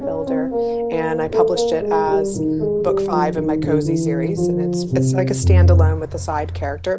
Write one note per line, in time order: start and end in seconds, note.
0.00 0.26 C#4
0.26 0.51 C4
0.51 1.28 A#3
1.32 1.55 A3
1.55 1.80 A#3
1.80 2.06 G#3
2.07 2.33 G3
2.35 2.59 D#3
2.59 2.85 G#3
2.86 3.10 G3
3.10 3.36 F3
3.37 3.62 D#3
3.63 3.84 D3
3.84 4.36 E3
4.36 4.88 F3
4.91 5.41 C3
5.41 5.92 F2